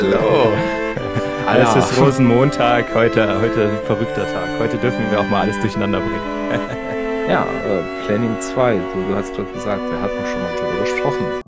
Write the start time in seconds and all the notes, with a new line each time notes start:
0.00 A3 E4 A4 C5
0.96 B3 D4 G4 D5
1.92 C4 E5
2.38 D4
2.87 A3 E4 C5
3.81 D3 D4 F#5
4.76 G3 G5
5.26 B4
5.73 G#3 E4 E5
6.23 D4
6.68 A3 C4 A4
7.39 G4
7.63 A#3 C#4 F#4
9.53 B3 D5
10.46 F#4 B4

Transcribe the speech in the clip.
Hallo. es ist Rosenmontag, heute, heute ein verrückter Tag. Heute dürfen wir auch mal alles durcheinander bringen. ja, äh, Planning 2, du, du hast gerade gesagt, wir hatten schon mal drüber gesprochen.